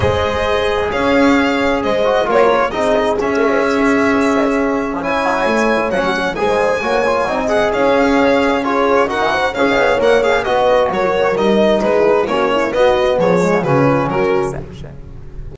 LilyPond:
<<
  \new Staff \with { instrumentName = "violin" } { \time 4/4 \tempo 4 = 132 dis''2 f''2 | dis''4 cis''4 dis''4 e''4~ | e''2. gis''4~ | gis''4 fis''4 gis''2~ |
gis''8 fis''8 f''2 cis''4 | fis''4 f''4 fis''8 f''8 dis''4 | cis''4 dis''4 b'4 cis''4 | dis''4 cis''4 b'4 ais'4 | }
  \new Staff \with { instrumentName = "horn" } { \time 4/4 c''2 cis''2 | c''4 ais'4 gis'2~ | gis'2. cis''4~ | cis''2 c''4 cis''4 |
dis''4 cis''2 gis'4 | ais'8 c''8 cis''2 b'4 | ais'2 gis'4 fis'8 e'8 | fis'4 gis'4 fis'8 f'8 fis'4 | }
  \new Staff \with { instrumentName = "trombone" } { \time 4/4 gis'1~ | gis'8 fis'8 f'4 dis'4 cis'4~ | cis'2. e'4~ | e'4 cis'4 gis'4 fis'8 f'8 |
dis'8 gis'2~ gis'8 f'4 | fis'4 gis'4 ais'8 gis'8 fis'4~ | fis'4 dis'2 cis'4 | b4. gis8 cis'2 | }
  \new Staff \with { instrumentName = "double bass" } { \time 4/4 gis2 cis'2 | gis4 ais4 c'4 cis'4~ | cis'1 | a4 fis4 gis4 ais4 |
c'4 cis'2. | dis'4 cis'8 b8 ais4 b4 | fis4 g4 gis4 ais4 | b4 f4 cis4 fis4 | }
>>